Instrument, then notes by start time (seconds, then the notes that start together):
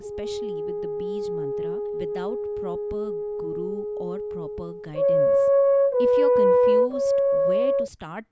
horn
0.00 G#4
4.94 C#5
5.92 B4
6.90 C#5